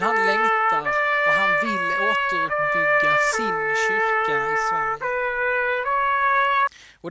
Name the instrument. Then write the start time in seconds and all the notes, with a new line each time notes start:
trumpet
0.00 A4
0.84 D5
1.64 C#5
2.49 D5
3.33 A4
5.00 B4
5.84 C#5